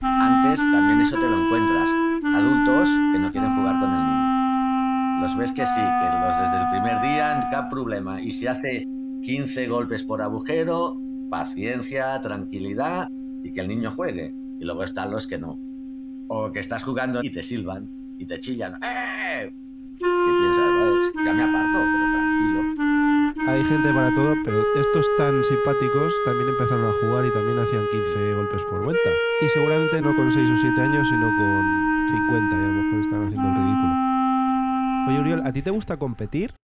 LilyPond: \new Staff \with { instrumentName = "clarinet" } { \time 4/4 \tempo 4 = 54 c'8 d'8 e'4 d'4 c'4~ | c'4 b2 c'4~ | c'1~ | c'1~ |
c'2 f'4 dis'4~ | dis'8 d'8 dis'4 gis'2~ | gis'2 ais'4 dis'4~ | dis'2 c'2 | }